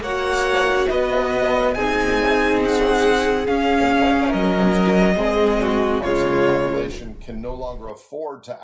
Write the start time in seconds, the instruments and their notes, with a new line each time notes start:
0.00 cello A#3, viola F#4, violin C#5 F#5
0.89 cello B3, violin B4 D#5
1.74 cello C4, viola D#4, violin G#4 G#5
2.64 violin F#5
3.46 viola C#4, cello C#4, violin F5
4.28 cello F#3, violin A#4 D#5
5.15 cello G#3, viola C4, violin G#4
5.61 violin F#4
6.02 cello C#3, viola G#3, violin F4 C#5